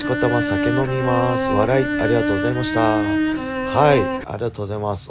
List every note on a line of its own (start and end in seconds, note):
0.00 0.85 D4
0.85 1.69 C4
1.70 2.53 D4
2.53 3.36 D#4
3.36 4.20 C4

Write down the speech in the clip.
しこたま酒飲みます。笑い、ありがとうございました。はい、ありがとうございます。